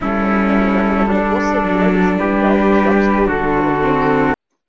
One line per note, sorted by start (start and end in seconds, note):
0.00 1.63 G3
0.00 1.10 C#4
0.00 1.08 E4
0.00 2.18 A4
1.08 2.17 D4
1.08 3.81 D4
1.63 2.17 F#3
2.18 3.27 G3
2.18 3.27 G4
2.18 3.27 B4
3.27 4.34 D3
3.27 4.34 F#4
3.27 4.34 A4
3.81 4.34 C4